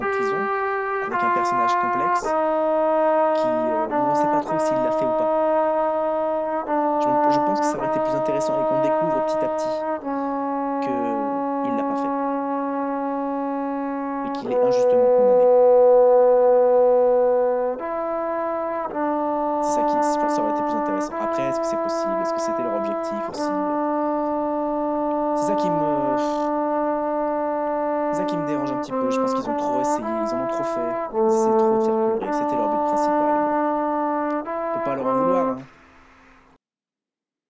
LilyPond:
\new Staff \with { instrumentName = "trombone" } { \time 4/4 \tempo 4 = 54 g'4 f'4 dis'4. d'8 | dis'2 d'4 dis'4~ | dis'4 cis'2.~ | cis'4 b2. |
e'4 d'2 e'4~ | e'4 d'2.~ | d'2 c'8 d'8 e'4 | a4 d'2 e'8 c'8 | }